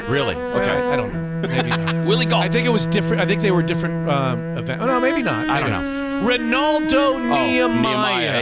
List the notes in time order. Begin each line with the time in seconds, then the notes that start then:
0.00 A#3
0.32 B3
1.12 E3
4.86 E4
5.21 D#4
5.59 C#4
6.36 D#4
7.11 E4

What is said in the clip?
Really? Well, Okay. I, I don't know. Maybe not. Willie Gault. I think it was different. I think they were different um, event. Oh, no, maybe not. I don't know. Renaldo Oh, Nehemiah.